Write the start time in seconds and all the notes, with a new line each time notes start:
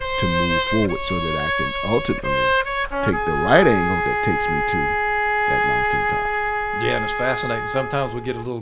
0.00 C5
0.88 C#5
2.23 C5
2.64 C#5
2.91 C#4
3.11 G#4